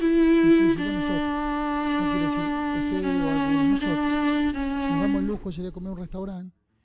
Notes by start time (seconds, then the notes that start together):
0.00 E4
0.77 D4
3.03 C#4
3.80 D4
4.53 C#4